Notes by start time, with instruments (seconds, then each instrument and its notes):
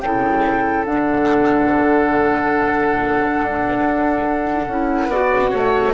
0.00 bassoon C#3, clarinet E4, oboe A4, flute G5
0.85 bassoon D3, clarinet D4, flute F#5
3.42 bassoon D4
4.67 bassoon C#4, clarinet E4
5.07 bassoon B3, clarinet F#4, oboe D5
5.50 bassoon A3, oboe C#5